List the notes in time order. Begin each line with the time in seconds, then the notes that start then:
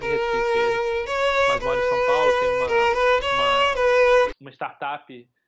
0.01 A#4
1.06 C#5
1.60 B4
2.67 A#4
2.93 B4
3.21 C#5
3.75 B4